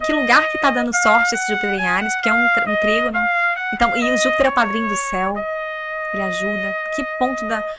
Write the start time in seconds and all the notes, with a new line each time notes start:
0.00 D#5
0.92 F5
1.33 F#5
1.77 G#5
2.00 F#5
2.22 F5
2.66 D#5
3.13 F5
3.56 F#5
3.79 F5
4.01 D#5
4.44 C#5
5.35 D#5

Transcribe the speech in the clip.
que lugar que tá dando sorte esse Júpiter em Ares, porque é um, um trígono. Então, e o Júpiter é o padrinho do céu. Ele ajuda. Que ponto da,